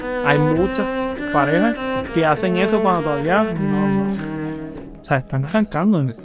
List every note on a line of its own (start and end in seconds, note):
0.00 0.56 B3
0.56 1.16 C4
1.18 1.75 D4
1.75 2.05 C4
2.07 2.36 A#3
2.36 2.95 A3
2.95 3.25 A#3
3.26 3.55 A3
3.56 4.16 G3
4.16 4.75 D#3